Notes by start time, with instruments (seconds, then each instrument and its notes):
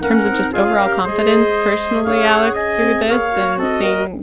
0.00 tuba A#3, clarinet C#4 F#5, trumpet A#4
0.25 tuba C4, clarinet D#4
0.51 tuba C#4, clarinet F4 F5, trumpet G#4
0.75 clarinet G4, trumpet A#4
1.03 tuba G#3, clarinet G#4 D#5, trumpet C5
2.03 tuba C#4, trumpet C#5, clarinet F5
2.32 clarinet F#5
2.53 trumpet D#5, clarinet G#5
2.80 tuba C4
3.07 tuba A#3, trumpet C#5, clarinet F5
3.31 clarinet F#4
3.56 tuba C4, trumpet A4, clarinet D#5
3.82 tuba A#3, trumpet A#4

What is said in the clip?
terms of just overall confidence personally, Alex, through this and seeing